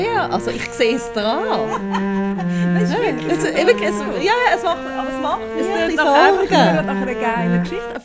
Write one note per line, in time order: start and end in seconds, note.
0.00 0.59 A#2
0.60 1.19 A#3
1.20 1.77 A3
1.77 2.36 G3
2.36 2.94 F3
2.95 3.54 D#3
3.54 4.11 G#3
4.11 4.70 A#3
4.72 5.31 C4
5.32 5.89 A3
5.89 6.48 A#3
6.48 6.78 F3
6.80 7.08 G3
7.08 7.36 A3
7.36 7.65 F3
7.66 7.95 A#3